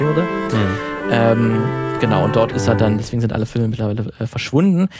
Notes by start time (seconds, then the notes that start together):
0.00 A3 E4 A4 C5
0.26 G3
0.47 F#3 D4 D5
0.77 C5
1.01 G3 G4 B4
1.48 C3 E4 A4
2.03 D3 D4 F#4
2.24 C4
2.50 G2 B3 D4 G4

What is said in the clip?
wurde. Mhm. Ähm, genau, und dort ist er dann, deswegen sind alle Filme mittlerweile äh, verschwunden.